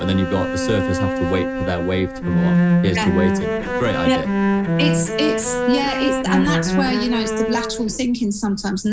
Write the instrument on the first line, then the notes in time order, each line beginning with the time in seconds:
cello
0.00 C4
2.21 F3
3.03 G3
3.41 A3
3.66 B3
3.84 C4
4.24 G3
4.65 E3
5.07 A3
5.43 B3
5.85 C4
6.25 F#3
6.46 E3
6.65 F#3
6.87 G#3
7.06 A3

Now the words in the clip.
And then you've got the surfers have to wait for their wave to come along. Here's yeah. to waiting. Great idea. Yeah it's it's yeah it's and that's where you know it's the lateral thinking sometimes and